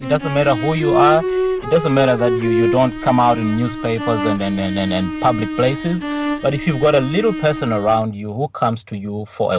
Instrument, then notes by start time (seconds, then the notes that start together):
viola
0.00 C4
0.20 C#4
0.40 D#4
0.79 F4
1.19 F#4
1.62 G#4
2.19 F#4
2.41 F4
2.76 D#4
3.97 D4
4.39 D#4
6.01 D4
6.39 D#4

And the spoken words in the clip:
It doesn't matter who you are. It doesn't matter that you, you don't come out in newspapers and, and, and, and, public places. But if you've got a little person around you who comes to you for a